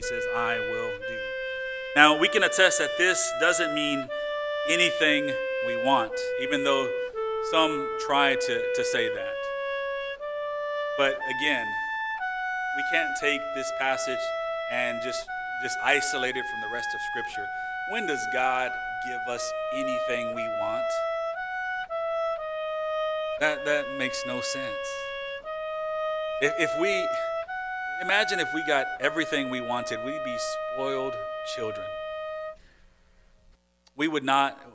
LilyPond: \new Staff \with { instrumentName = "clarinet" } { \time 4/4 \tempo 4 = 59 b'4 c''4 d''4 e''4 | d''4 c''4 b'4 a'4 | b'4 cis''4 d''4 a''4 | fis''4 e''2 fis''4 |
gis''4 fis''2 dis''4 | e''4 fis''8 e''8 dis''4 cis''4~ | cis''4 dis''4 e''4 fis''4~ | fis''8 dis''2.~ dis''8 | }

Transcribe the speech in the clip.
says, I will do. Now, we can attest that this doesn't mean anything we want, even though some try to, to say that. But again, we can't take this passage and just, just isolate it from the rest of Scripture. When does God give us anything we want? That, that makes no sense. If, if we, imagine if we got everything we wanted, we'd be spoiled children. We would not,